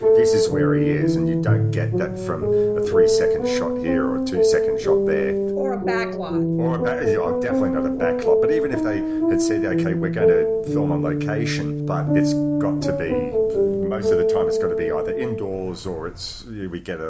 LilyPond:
\new Staff \with { instrumentName = "tuba" } { \time 4/4 \tempo 4 = 124 a4 d4 e4 a,4 | fis4 gis4 a4 b4 | c'4 a4 g2 | fis4 e4 b8 a8 b8 c'8~ |
c'8 b8 a4 dis'4 e'4 | e4 a4 d2~ | d4 d'4. cis'8 b8 a8 | g4 a2. | }